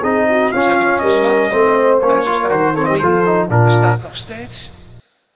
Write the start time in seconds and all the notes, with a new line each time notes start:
0.00 C4 D#4 G#4 D#5
0.28 F#4
0.51 C#4 F4 F5
0.98 G3 A#4 D#5
1.50 A3 C4 C5
2.00 A#3 C#4 C#5
2.26 F4 A#4
2.49 D#3 F#4 C5
2.74 C4 A4 C#5
2.85 G4 D#5
2.98 F3 F4 A4 C5
3.25 D#4
3.47 A#2 D4 F4 A#4